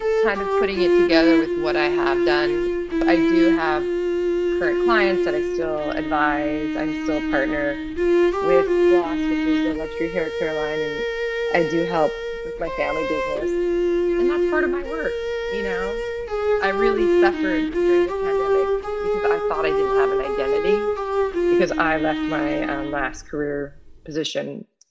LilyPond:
\new Staff \with { instrumentName = "viola" } { \time 4/4 \tempo 4 = 83 a'8 g'8 f'8 e'8 f'2 | e'4 f'2. | dis'2. f'8 g'8 | f'8 dis'4 ais'2~ ais'8~ |
ais'4. c''4 f'4.~ | f'8 ais'2 gis'8 g'8 f'8 | dis'8 f'8 g'4 gis'4 g'4 | gis'4 g'8 f'8 dis'2 | }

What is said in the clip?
kind of putting it together with what I have done. I do have current clients that I still advise. I'm still a partner with Gloss, which is a luxury hair care line, and I do help with my family business. And that's part of my work, you know. I really suffered during the pandemic because I thought I didn't have an identity because I left my um, last career position